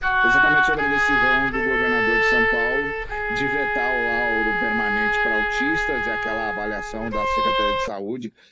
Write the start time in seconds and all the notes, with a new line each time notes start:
0.01 F#4
0.77 G#4
1.52 A4
3.09 G#4
7.11 C5